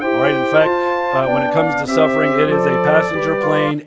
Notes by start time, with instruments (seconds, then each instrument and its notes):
0.00 tuba E4, trombone G4, horn C5, trumpet G5
0.60 trombone F4, tuba F4, trumpet A5
1.22 tuba B3, trombone D4, horn D5, trumpet G5
1.55 trumpet F5
1.86 tuba C4, trombone G4, horn C5, trumpet E5
2.46 tuba F3, trombone A4, trumpet D5
3.12 tuba G3, trombone G4, horn B4
3.41 trombone F4